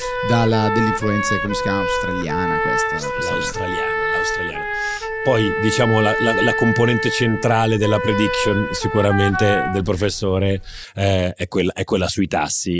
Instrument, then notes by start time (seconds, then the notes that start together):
oboe
0.00 B4
0.51 A4
1.00 C#5
1.48 B4
2.27 A4
3.01 B4
3.54 A4
4.52 G#4
5.00 A4
7.81 B4
8.81 A4
9.08 G4
9.31 F#4